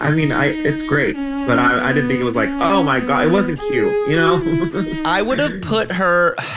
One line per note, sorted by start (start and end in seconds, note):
0.00 1.14 D#4
1.14 1.73 C#4
1.73 2.32 B3
2.34 2.94 C#4
2.95 3.54 B3
3.58 4.14 G#4
4.14 4.41 F#4
4.41 4.71 E4
4.73 5.32 D#4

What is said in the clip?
I mean, I it's great, but I, I didn't think it was like, oh my god, it wasn't cute, you know? I would have put her,